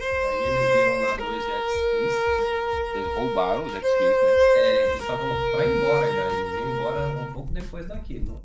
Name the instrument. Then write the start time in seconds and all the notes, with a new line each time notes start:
violin
0.00 C5
1.18 A#4
3.82 C5
4.99 A#4